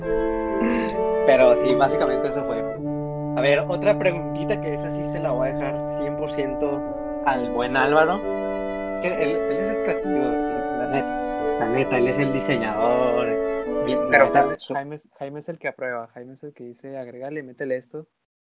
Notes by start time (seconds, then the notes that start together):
0.00 A3 E4 C5
0.48 G3
0.91 F#3 A4 D5
1.37 A3 D4 F#4
1.60 D3
1.85 A3 G4 E5
2.28 C#4 A4
2.74 D3 D4 F#5
5.48 D4
6.86 C#4
7.28 B3 B4
7.76 A3
8.21 G3 E5
9.11 A3 C#4 A4
10.02 D4 F#5
10.50 C#4
10.91 B3 B4
11.40 A3
11.83 G3 E5
12.74 A3 C#4 A4
13.65 B3 D4 D5
14.09 E4 G#4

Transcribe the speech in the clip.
Pero sí, básicamente eso fue. A ver, otra preguntita que esa sí se la voy a dejar 100% al buen Álvaro. Que él, él es el creativo, la neta. La neta, él es el diseñador, pero Jaime, Jaime, es, el que aprueba, Jaime es el que dice, agregale, métele esto.